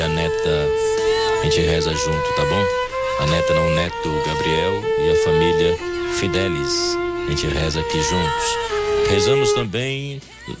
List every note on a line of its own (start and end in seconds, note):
0.00 1.92 A4
1.92 2.89 B4
2.89 3.86 C5
3.88 4.81 A#4
4.81 5.78 A4
5.79 7.72 F4
7.72 8.69 A#4
8.69 9.65 G#4